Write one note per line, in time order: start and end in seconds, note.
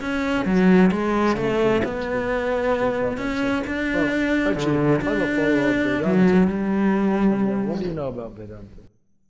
0.00 0.45 C#4
0.45 0.90 F#3
0.91 1.36 G#3
1.36 1.82 A3
1.84 3.17 B3
3.17 3.62 C#4
3.67 4.55 D4
4.55 5.00 D3
5.01 6.03 D4
6.04 6.47 F#3
6.47 7.83 G3